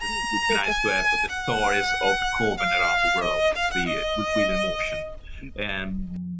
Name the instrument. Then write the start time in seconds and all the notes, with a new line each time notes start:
violin
0.00 A#5
0.63 G#5
1.28 F#5
2.57 F5
3.21 D#5
3.55 F5
3.70 F#5
3.85 D#5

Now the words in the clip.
It would be nice to have the stories of the coven around the world. It would be with, with emotion, and